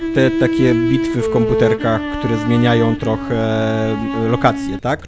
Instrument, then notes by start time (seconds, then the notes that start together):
viola
0.00 E4
1.18 A3
1.78 D4
2.99 C#4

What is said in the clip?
te takie bitwy w komputerkach, które zmieniają trochę y, lokacje, tak?